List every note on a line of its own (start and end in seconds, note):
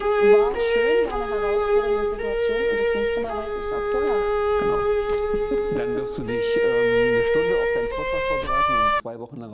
0.00 0.52 G#4
0.54 1.09 A#4
1.10 2.18 G#4
2.18 3.28 A#4
3.29 6.28 G#4
6.28 7.91 A#4
7.91 8.45 C5
8.46 9.00 D5